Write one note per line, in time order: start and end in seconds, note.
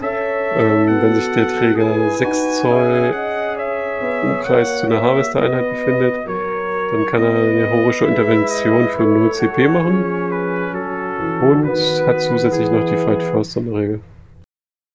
0.00 0.88 C#4
0.00 1.74 A4
0.00 0.89 C#5
0.00 0.87 E5
0.87 1.78 B3
0.87 1.78 F#4
0.87 1.76 F#5
1.74 2.22 E4
1.74 2.19 G#4
1.74 2.68 B4
1.74 3.11 G#5
2.23 2.65 D#4
2.23 2.68 F#4
2.65 3.99 C#4
2.65 4.46 G#4
2.65 3.12 E5
3.11 3.57 D#5
3.11 3.56 F#5
3.57 5.36 C#5
3.57 4.44 E5
4.00 4.45 B3
4.44 5.35 A#3
4.44 8.00 F#4
4.44 4.88 F#5
4.89 5.34 E5
5.35 6.25 B3
5.35 6.25 B4
5.35 6.27 D#5
6.25 7.16 F#3
6.25 7.15 A#4
6.25 7.15 C#5
7.15 8.05 B3
7.15 9.38 B4
7.15 8.04 D#5
8.00 8.95 G#3
8.00 9.34 E4
8.00 8.49 E5
8.49 8.94 D#5
8.97 9.84 A3
8.97 10.30 C#5
9.38 9.82 F#4
9.38 9.81 A4
9.81 10.72 F3
9.81 11.62 C#4
9.81 10.71 G#4
10.30 10.74 B4
10.72 11.17 F#3
10.72 12.53 F#4
10.72 11.63 A4
11.19 11.63 E3
11.63 12.49 D#3
11.63 13.44 B3
11.63 12.51 B4
12.49 13.39 E3
12.49 13.43 E4
12.49 13.41 G#4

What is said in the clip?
Ähm, wenn sich der Träger 6 Zoll Umkreis zu einer Harvester-Einheit befindet, dann kann er eine heroische Intervention für 0 CP machen und hat zusätzlich noch die Fight First Sonderregel.